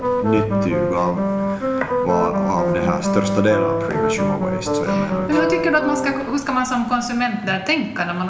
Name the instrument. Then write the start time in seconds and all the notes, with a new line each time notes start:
bassoon
0.00 B3
0.23 A3
0.49 G3
0.68 F3
1.14 G3
1.59 C4
1.87 B3
2.07 A3
2.31 G3
2.54 F3
3.01 G3
3.47 E3
3.92 A3
4.16 G3
4.38 F#3
4.64 D3
4.85 G3
5.08 F#3
5.29 E3
5.76 C3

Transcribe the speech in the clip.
nytt tyg av, vad- av det här största delen av pre-consumer waste. Så jag menar Men liksom. hur tycker du att man ska, hur ska man som konsument där tänka när man,